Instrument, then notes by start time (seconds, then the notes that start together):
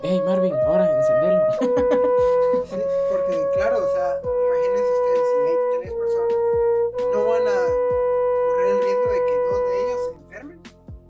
horn
0.00 C#5
0.51 D#5
1.58 B4
2.69 C#5
4.23 B4
5.86 A#4
6.93 B4